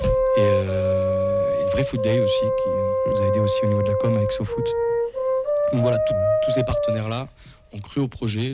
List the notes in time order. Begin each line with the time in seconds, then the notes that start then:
0.00 C5
0.65 C#5
1.94 C5
4.47 A#4
5.14 C5
5.44 D5
5.76 D#5
6.71 D5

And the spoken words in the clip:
Et, euh, et le vrai Foot Day aussi, qui nous a aidé aussi au niveau de la com avec SoFoot. Donc voilà, tout- tous ces partenaires-là ont cru au projet.